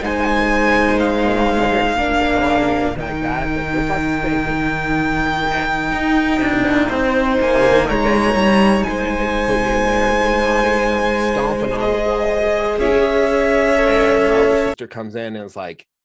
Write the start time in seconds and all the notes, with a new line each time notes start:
0.00 G#3 D#4 C5 G#5
0.99 F5
1.96 A#3 D4 A#4
2.96 D#3 D#4 G5
5.91 D#4
6.40 D4
6.88 C4 C5
7.40 A#3 G#5
7.88 G#3 C#5 A#5
8.34 G3
8.83 C5 G#5
8.89 G#3
11.80 G#4 D#5
12.78 C#4 C#5 E5
13.76 A4